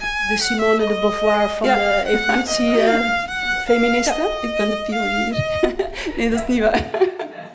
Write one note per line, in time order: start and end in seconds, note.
0.00 0.41 G#5
0.41 0.58 F#5
0.58 0.79 E5
0.79 1.61 D#5
1.63 2.05 F5
2.05 2.46 F#5
2.46 2.86 D#5
2.86 3.27 F5
3.27 3.66 F#5
3.66 4.07 F5
4.10 4.91 D#5
4.91 5.31 F5
5.31 5.73 D#5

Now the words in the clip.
de Simone de Beauvoir van de evolutiefeministen? ja, ik ben de pionier. nee, dat is niet waar.